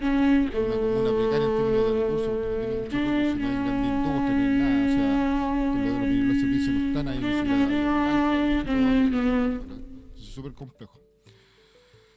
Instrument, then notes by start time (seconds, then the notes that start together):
viola
0.00 C#4
0.53 A3
2.91 D4
3.39 C#4
7.22 D4
7.46 C#4
7.69 D4
8.65 C4
9.12 B3